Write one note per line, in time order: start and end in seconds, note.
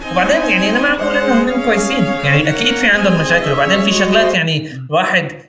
0.00 1.00 C4
0.00 0.97 D#4
0.00 0.98 D#5
0.00 0.97 G#5
0.97 1.48 G#3
0.97 2.42 G#4
0.97 1.45 C5
0.97 1.46 F#5
1.45 2.21 C#4
1.45 2.91 C#5
1.45 2.44 F5
2.22 2.42 C4
2.42 2.90 A#3
2.42 2.91 A#4
2.42 2.92 F#5
2.91 3.41 C4
2.91 3.91 G#4
2.91 3.63 D#5
2.91 3.41 G#5
3.41 3.88 C#4
3.41 3.89 E5
3.63 4.11 C#5
3.88 4.34 G#3
3.88 4.34 F#4
3.88 4.34 D#5
4.15 4.34 C5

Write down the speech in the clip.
وبعدين يعني أنا ما عم أقول إنه هن كويسين. يعني أكيد في عندهم مشاكل. وبعدين في شغلات يعني واحد